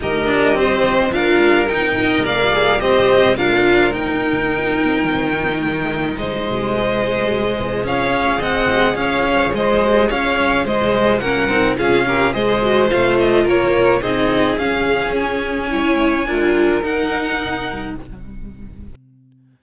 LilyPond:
<<
  \new Staff \with { instrumentName = "violin" } { \time 4/4 \tempo 4 = 107 dis''2 f''4 g''4 | f''4 dis''4 f''4 g''4~ | g''2. dis''4~ | dis''2 f''4 fis''4 |
f''4 dis''4 f''4 dis''4 | fis''4 f''4 dis''4 f''8 dis''8 | cis''4 dis''4 f''4 gis''4~ | gis''2 fis''2 | }
  \new Staff \with { instrumentName = "violin" } { \time 4/4 ais'4 c''4 ais'4. dis''8 | d''4 c''4 ais'2~ | ais'2. c''4~ | c''2 cis''4 dis''4 |
cis''4 c''4 cis''4 c''4 | ais'4 gis'8 ais'8 c''2 | ais'4 gis'2. | cis''4 ais'2. | }
  \new Staff \with { instrumentName = "viola" } { \time 4/4 g'2 f'4 dis'8 ais'8~ | ais'8 gis'8 g'4 f'4 dis'4~ | dis'1 | gis'1~ |
gis'1 | cis'8 dis'8 f'8 g'8 gis'8 fis'8 f'4~ | f'4 dis'4 cis'2 | e'4 f'4 dis'2 | }
  \new Staff \with { instrumentName = "cello" } { \time 4/4 dis'8 d'8 c'4 d'4 dis'4 | ais4 c'4 d'4 dis'4~ | dis'4 dis2 gis4~ | gis2 cis'4 c'4 |
cis'4 gis4 cis'4 gis4 | ais8 c'8 cis'4 gis4 a4 | ais4 c'4 cis'2~ | cis'4 d'4 dis'2 | }
>>